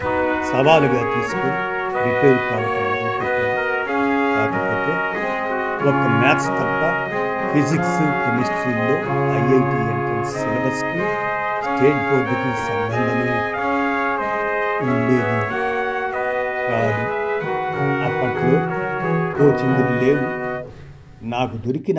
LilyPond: <<
  \new Staff \with { instrumentName = "trumpet" } { \time 4/4 \tempo 4 = 93 b'4 cis''2 dis''4 | cis''4 dis''4 f''4 dis''4~ | dis''4 cis''4 dis''2 | f''4 dis''4 cis''2 |
dis''2 f''4 g''4 | gis''4 f''4 dis''4 e''4 | fis''4 dis''4. e''8 fis''4~ | fis''4 cis''4 dis''2 | }
  \new Staff \with { instrumentName = "trumpet" } { \time 4/4 fis'4. gis'8 ais'4 b'4 | cis''4 b'8 ais'8 gis'4 ais'4 | gis'8 fis'8 f'4 ais'4 gis'4~ | gis'1~ |
gis'4 c''4 cis''2 | dis''4 cis''4 c''4 cis''4~ | cis''4 b'2~ b'8 ais'8 | b'8 gis'8 ais'8 gis'8 fis'2 | }
  \new Staff \with { instrumentName = "saxophone" } { \time 4/4 dis'4 cis'4 fis'2~ | fis'2 cis'2 | c'4 cis'2 c'4 | cis'4. c'8 f'2 |
dis'4 gis'2 ais'4 | gis'1 | fis'2 gis'4 fis'4~ | fis'2 b2 | }
  \new Staff \with { instrumentName = "double bass" } { \time 4/4 b4 ais4 fis4 b4 | ais4 b4 cis'4 fis4 | gis4 cis4 fis4 gis8 fis8 | f8 fis8 gis4 cis2 |
c'4 gis4 cis'4 c'8 ais8 | c'4 cis'4 gis4 cis'8 b8 | ais4 b4 gis4 dis8 cis8 | dis8 e8 fis8 e8 dis8 cis8 b4 | }
>>